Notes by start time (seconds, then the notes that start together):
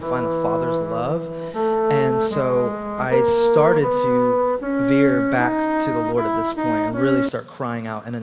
0.00 E3
1.53 A3
2.30 G#3
3.09 A#3
3.81 B3
4.60 C#4
5.38 D#4
6.16 E4
6.56 D#4
6.92 C#4